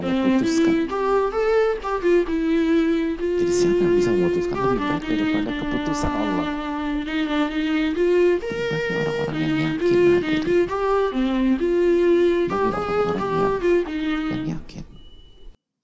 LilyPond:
\new Staff \with { instrumentName = "viola" } { \time 4/4 \tempo 4 = 132 c'4 e'4 g'4 a'4 | g'8 f'8 e'2 f'4~ | f'2 g'8 d'8 dis'4 | d'2.~ d'8 dis'8 |
d'8 dis'4 f'4 ais'4.~ | ais'8 dis'4 f'4 dis'8 f'8 g'8~ | g'8 c'4 f'2 g'8 | gis'4 g'4 f'8 dis'4. | }